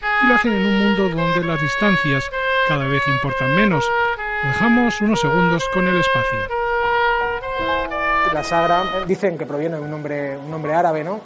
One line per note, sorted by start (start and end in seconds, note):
0.02 0.45 G#4
0.45 1.15 A#4
1.17 1.40 C5
1.41 2.31 C#5
2.31 2.78 C5
2.80 3.26 C#5
3.27 3.71 C5
3.71 4.17 A#4
4.17 5.10 G#4
5.12 5.58 A#4
5.58 6.49 C5
6.49 7.41 A#4
7.41 7.88 C5
7.90 8.36 D5
8.36 9.05 D#5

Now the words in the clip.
y lo hacen en un mundo donde las distancias cada vez importan menos dejamos unos segundos con el espacio. La Sagra dicen que proviene de un nombre, un nombre árabe, ¿no?